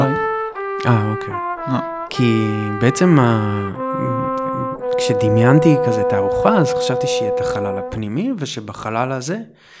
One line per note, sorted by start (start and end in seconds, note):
0.00 0.51 A4
0.55 1.31 G4
1.31 1.57 F4
1.57 2.10 E4
2.13 3.73 G4
3.73 4.78 C4
4.78 7.97 B3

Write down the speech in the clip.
לא... אה, אוקיי. לא. כי בעצם ה... כשדמיינתי כזה תערוכה, אז חשבתי שיהיה את החלל הפנימי, ושבחלל הזה